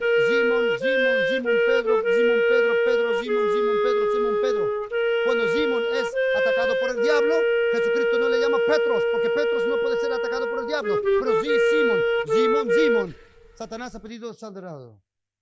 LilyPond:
\new Staff \with { instrumentName = "clarinet" } { \time 4/4 \tempo 4 = 147 ais'2 c''4. ais'8~ | ais'8 a'8 ais'2. | gis'1 | ais'2. c''4~ |
c''4 ais'2.~ | ais'1~ | ais'2~ ais'8 gis'8 g'8 a'8 | ais'2 a'4 ais'4 | }